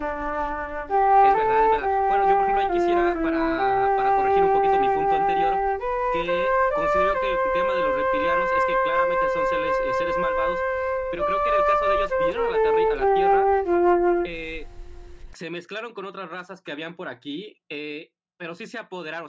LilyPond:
\new Staff \with { instrumentName = "flute" } { \time 4/4 \tempo 4 = 134 d'2 g'4 a'4 | g'2 f'4 e'4 | g'1~ | g'4 b'4 c''4 d''4 |
c''1~ | c''1~ | c''4 d''2 c''8 ais'8 | a'4 g'4. f'4. | }